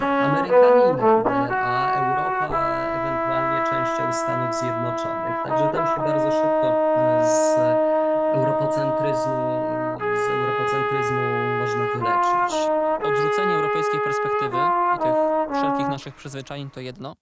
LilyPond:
\new Staff \with { instrumentName = "trombone" } { \time 4/4 \tempo 4 = 120 cis'4 b4 a8 cis'8 fis'4~ | fis'4 e'2.~ | e'2. dis'8 e'8 | dis'1~ |
dis'1 | gis'1 | f'4 dis'4 gis'2~ | gis'4 f'4 dis'4 cis'4 | }